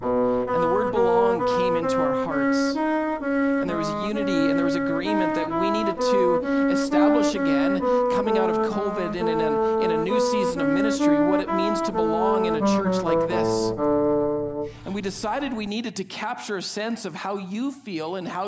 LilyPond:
\new Staff \with { instrumentName = "bassoon" } { \time 4/4 \tempo 4 = 131 b,4 b4 ais4 b4 | c'4 cis'4 dis'4 cis'4 | gis4 cis'2 dis'4 | e'4 b4 cis'4 d'4 |
cis'4 b4 a4 gis4 | a2 b4 cis'4 | d'4 e'4 a4. g8 | fis8 e8 a,4 d2 | }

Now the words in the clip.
And the word belong came into our hearts and there was unity and there was agreement that we needed to establish again, coming out of COVID and in a, in a new season of ministry, what it means to belong in a church like this. And we decided we needed to capture a sense of how you feel and how